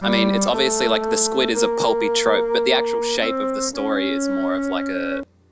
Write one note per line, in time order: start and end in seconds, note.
0.01 0.50 G3
0.50 1.52 A3
1.54 3.20 A#3
3.20 3.71 C4
3.73 5.23 C#4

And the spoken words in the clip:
I mean, it's obviously like the squid is a pulpy trope, but the actual shape of the story is more of like a.